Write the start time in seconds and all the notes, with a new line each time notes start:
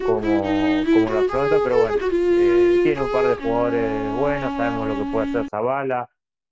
0.00 F#4
0.23 E4
0.43 D#4
0.85 E4
1.08 F#4
1.28 G#4
1.71 A4
1.88 G#4
2.01 F#4
2.09 F4
2.96 G#4
3.39 C#4